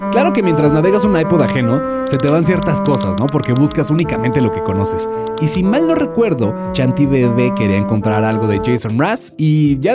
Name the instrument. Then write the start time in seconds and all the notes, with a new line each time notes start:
bassoon
0.00 G3
0.41 A3
0.80 B3
1.21 G3
1.59 C4
2.42 G3
3.21 G#3
4.02 A3
5.61 E3
6.40 F#3
7.19 G3
8.00 A3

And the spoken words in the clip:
Claro que mientras navegas un iPod ajeno, se te van ciertas cosas, ¿no? Porque buscas únicamente lo que conoces. Y si mal no recuerdo, Chanti Bebé quería encontrar algo de Jason Mraz y ya